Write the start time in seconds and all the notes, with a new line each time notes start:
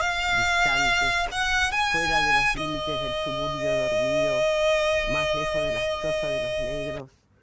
0.00 F5
1.31 F#5
1.71 G#5
2.56 D#5